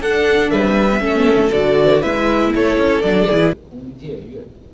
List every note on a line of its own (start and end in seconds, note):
0.00 0.50 D4
0.00 0.89 D4
0.00 0.51 A4
0.00 0.50 F#5
0.50 1.00 G3
0.50 1.02 B4
0.50 1.51 E5
0.92 0.99 B3
0.99 1.50 A3
0.99 1.50 C#4
0.99 2.01 A4
1.52 2.03 D3
1.52 2.02 F#4
1.52 2.02 D5
2.01 2.54 G#3
2.01 3.03 E4
2.01 2.51 B4
2.01 2.52 E5
2.55 2.77 A3
2.55 3.28 A4
2.55 3.01 C#5
2.77 3.03 C#4
3.01 3.28 F#3
3.01 3.29 D4
3.01 3.52 D5
3.28 3.53 E3
3.28 3.53 E4
3.28 3.53 G#4